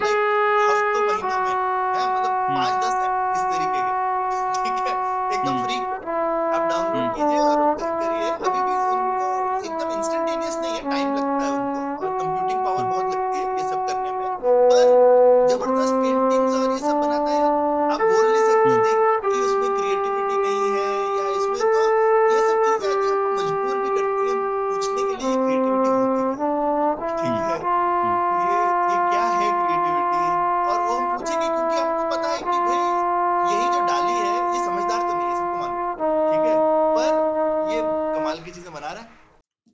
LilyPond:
\new Staff \with { instrumentName = "trombone" } { \time 4/4 \tempo 4 = 50 gis'4 fis'2.~ | fis'4 e'4 d'8 e'8 fis'4 | e'4 cis'4 fis'2 | b4 c'4 d'4 a'4 |
g'2 a'4 g'4~ | g'4 c'4 d'8 e'8 f'4~ | f'2 e'4 f'4~ | f'2 dis'2 | }